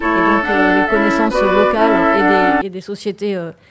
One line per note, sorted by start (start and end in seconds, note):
0.00 0.44 A3
0.00 0.42 E4
0.00 1.27 A4
0.00 0.43 C#5
0.42 0.85 D4
0.42 0.88 D4
0.42 0.86 F#5
0.86 1.30 C#4
0.86 1.30 E5
0.93 1.31 E4
1.30 1.74 B3
1.30 1.74 F#4
1.30 1.74 B4
1.30 1.77 D5
1.75 2.18 C#4
1.75 2.19 E4
1.75 2.61 A4
1.75 2.18 E5
2.18 2.40 D4
2.18 2.61 D4
2.18 2.61 F#5
2.40 2.61 C#4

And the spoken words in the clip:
Et donc euh, les connaissances locales et des, et des sociétés euh,